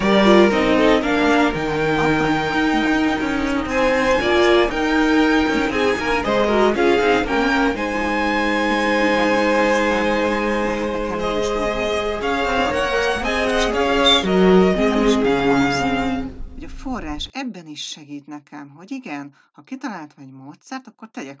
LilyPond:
<<
  \new Staff \with { instrumentName = "violin" } { \time 4/4 \tempo 4 = 118 d''4 dis''4 f''4 g''4~ | g''2.~ g''16 gis''8.~ | gis''4~ gis''16 g''2 gis''8.~ | gis''16 dis''4 f''4 g''4 gis''8.~ |
gis''1~ | gis''2 dis''2 | f''4 fis''4 gis''8 fis''8 f''4 | dis''2 f''2 | }
  \new Staff \with { instrumentName = "violin" } { \time 4/4 ais'4. a'8 ais'2~ | ais'2.~ ais'16 c''8.~ | c''16 d''4 ais'2 gis'8 ais'16~ | ais'16 c''8 ais'8 gis'4 ais'4 c''8.~ |
c''1~ | c''1 | cis''2 dis''4 cis''4 | ais'4 gis'2. | }
  \new Staff \with { instrumentName = "viola" } { \time 4/4 g'8 f'8 dis'4 d'4 dis'4~ | dis'1~ | dis'16 f'4 dis'2~ dis'8.~ | dis'16 gis'8 fis'8 f'8 dis'8 cis'4 dis'8.~ |
dis'1~ | dis'2 gis'2~ | gis'4 ais'4 gis'2 | fis'4 c'4 cis'4 c'4 | }
  \new Staff \with { instrumentName = "cello" } { \time 4/4 g4 c'4 ais4 dis4~ | dis4 dis'4~ dis'16 cis'4 c'8.~ | c'16 ais4 dis'4. cis'8 c'8 ais16~ | ais16 gis4 cis'8 c'8 ais4 gis8.~ |
gis1~ | gis1 | cis'8 c'8 ais4 c'4 cis'4 | fis4 gis4 cis2 | }
>>